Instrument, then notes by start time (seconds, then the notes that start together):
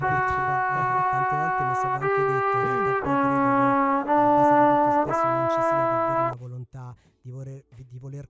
trombone
0.00 F#4
2.01 G4
3.04 C#4
4.05 D4
5.08 E4